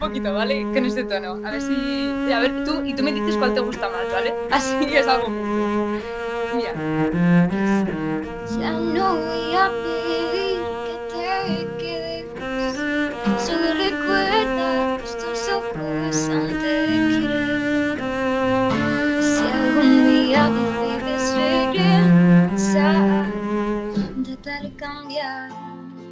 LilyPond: \new Staff \with { instrumentName = "cello" } { \time 4/4 \tempo 4 = 80 gis2 cis'2 | gis4 ais4 c'8 ais8 gis4 | ais4 dis8 f8 g8 dis8 ais4~ | ais1~ |
ais8 c'8 d'8 ais8 dis'8 d'8 c'4 | ais4 dis4 dis'4 d'4 | c'4 d'4 dis'4 ais4 | c'4 f4 g4 gis4 | }